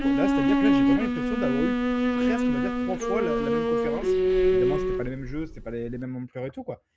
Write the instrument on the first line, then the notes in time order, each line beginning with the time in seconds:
viola
0.00 C#4
0.99 B3
3.00 A#3
4.02 F#3